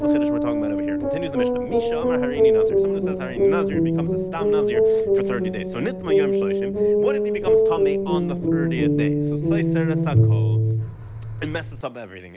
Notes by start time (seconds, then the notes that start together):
0.00 D4
1.02 C#4
1.34 B3
1.71 A#3
2.02 B3
2.36 A3
2.71 G3
3.01 F#3
3.38 G3
3.73 E3
4.06 F#3
4.39 G#3
4.73 A3
5.06 G3
5.38 F#3
6.07 G3
6.74 G#3
7.45 A3
7.76 G3
8.07 F3
8.43 E3
8.77 D3
9.42 E3
10.13 A2